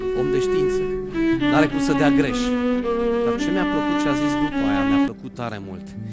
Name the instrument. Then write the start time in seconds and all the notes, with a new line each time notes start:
viola
0.00 F#4
1.14 E4
1.40 D4
1.71 C#4
2.27 B3
2.83 A#3
3.39 D4
4.52 C#4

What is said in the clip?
Om de știință. N-are cum să dea greș. Dar ce mi-a plăcut ce a zis după aia, mi-a plăcut tare mult.